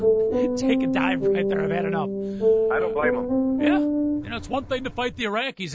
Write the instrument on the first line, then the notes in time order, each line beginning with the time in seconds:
tuba
0.00 A3
0.31 B3
0.61 C4
1.20 G3
2.40 A3
3.02 B3
3.28 C4
3.58 D4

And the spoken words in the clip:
take a dive right there. I've had enough. I don't blame him. Yeah, you know, it's one thing to fight the Iraqis.